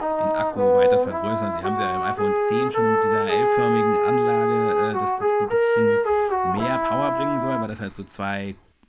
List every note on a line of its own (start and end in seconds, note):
0.00 0.55 D#4
0.55 1.09 B3
1.09 1.63 E4
1.63 2.17 F#4
2.17 2.72 G#4
2.73 3.28 A4
3.28 4.93 G#4
4.93 5.20 F#4
5.20 5.48 G#4
5.50 6.05 A#4
6.05 6.30 G#4
6.30 6.57 F#4
6.59 7.69 E4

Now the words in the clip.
den Akku weiter vergrößern. Sie haben es ja im iPhone 10 schon mit dieser L-förmigen Anlage, äh, dass das ein bisschen mehr Power bringen soll, weil das halt so zwei